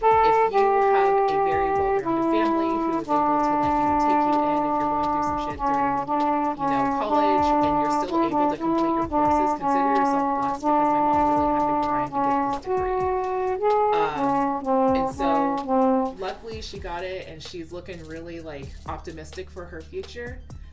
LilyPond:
\new Staff \with { instrumentName = "saxophone" } { \time 4/4 \tempo 4 = 119 a'4 g'2. | e'2 d'2~ | d'2. cis'4 | d'4 cis'4 d'2 |
e'8 d'8 e'4 d'4 cis'4~ | cis'4 d'2. | cis'4 fis'2 gis'4 | cis'4 c'4 cis'4 c'4 | }